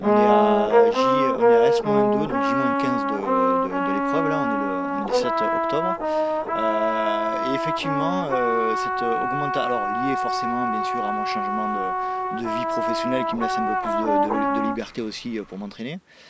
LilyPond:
\new Staff \with { instrumentName = "trombone" } { \time 4/4 \tempo 4 = 130 gis4. ais8 c'4 ais4 | gis4 cis'2 c'4 | cis'2. b16 e'8.~ | e'4 dis'4 e'2~ |
e'4 cis'4 fis'2~ | fis'1~ | fis'2. e'4~ | e'4 fis'4 e'8 d'8 cis'4 | }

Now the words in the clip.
On est à J, on est à S-2, donc J-15 de, de, de l'épreuve, là, on est le, on est le 7 octobre. Euh, et effectivement, euh, cette augmentation, alors liée forcément bien sûr à mon changement de, de vie professionnelle qui me laisse un peu plus de, de- de liberté aussi euh, pour m'entraîner.